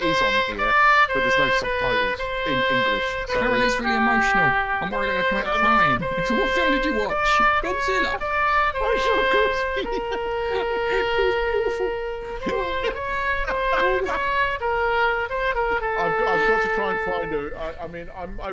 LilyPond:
\new Staff \with { instrumentName = "oboe" } { \time 4/4 \tempo 4 = 110 c''4 d''4 c''4 b'4 | c''2 b'4 g'4~ | g'4 c''4 d''4 c''4~ | c''4 d''4 cis''4 d''4 |
c''2 ais'2~ | ais'2~ ais'8. c''4 cis''16~ | cis''8. c''4 cis''4 ais'4~ ais'16 | c''8 ais'8 a'2. | }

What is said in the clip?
is on here, but there's no subtitles in English. So Apparently, it's really emotional. I'm worried I'm going to come Yeah, out I'm- crying. So what film did you watch? Godzilla. I saw good. it was beautiful. Oh. Um, I've got I've got to try and find a. I, I mean, I'm I